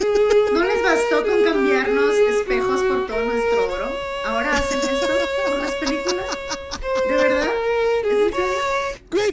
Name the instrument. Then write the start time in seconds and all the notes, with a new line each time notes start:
violin
0.00 G#4
0.62 A#4
1.23 G#4
1.52 G4
1.84 G#4
2.46 F#4
3.11 A#4
3.69 C#5
6.82 C5
7.42 A#4
8.03 G#4
8.32 C#5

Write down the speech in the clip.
¿No les bastó con cambiarnos espejos por todo nuestro oro? ¿Ahora hacen esto con las películas? ¿De verdad? ¿Es en serio? Güey,